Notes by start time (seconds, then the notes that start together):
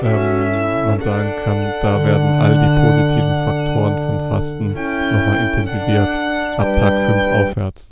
0.00 C#4 F#4 A4 E5
0.50 E4
0.97 D4 F#5
1.94 D3
4.73 C#4 E4 G5
5.66 D4 F#5
6.59 G3 B4 G5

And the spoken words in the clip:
ähm, man sagen kann, da werden all die positiven Faktoren von Fasten nochmal intensiviert ab Tag 5 aufwärts.